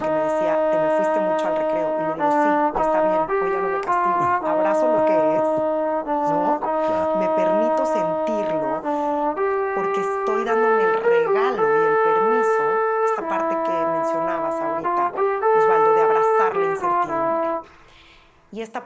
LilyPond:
\new Staff \with { instrumentName = "trombone" } { \time 4/4 \tempo 4 = 109 dis'1 | d'4 dis'4 g'4 f'4 | dis'2. d'4 | dis'1 |
d'4 g'2 a'4 | ais'8 g'8 a'2. | e'2. f'8 g'8 | a'2 g'8 f'8 e'4 | }